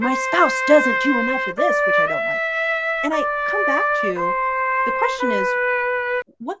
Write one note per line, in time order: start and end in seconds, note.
0.01 1.56 C5
1.57 2.07 D5
2.07 3.10 E5
3.11 4.15 D5
4.16 5.19 C5
5.19 6.22 B4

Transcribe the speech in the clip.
my spouse doesn't do enough of this which I don't like and I come back to the question is what